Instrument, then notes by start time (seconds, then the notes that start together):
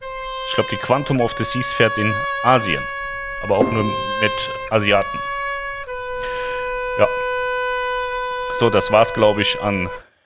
oboe
0.01 C5
1.18 C#5
3.53 C5
4.72 C#5
5.87 B4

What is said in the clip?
ich glaube, die Quantum of the Seas fährt in Asien. Aber auch nur mit Asiaten. Ja. So, das war's, glaube ich, an